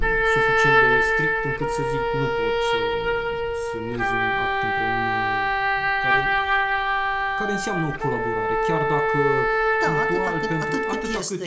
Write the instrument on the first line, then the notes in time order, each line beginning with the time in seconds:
oboe
0.01 A4
1.60 A#4
3.98 G4
8.00 A4